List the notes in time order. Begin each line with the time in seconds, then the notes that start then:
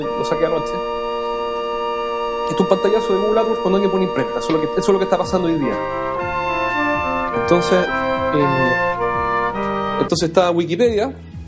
0.00 A#3 F4 D5 A#5
5.60 D#4 G4 C5
5.88 E4
6.15 F4 A5
6.47 E4
6.73 D4 D5
7.01 C4
7.30 A#3 G5
7.85 C4 E4 C5
8.38 F3 F4 A5
8.95 A#3 A#4 D5
9.53 G3 G4 D#5